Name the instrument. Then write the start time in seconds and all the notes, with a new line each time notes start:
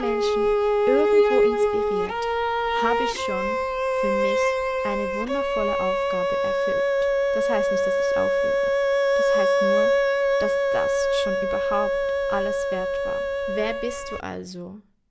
violin
0.00 G#4
2.09 A#4
3.16 C5
5.28 C#5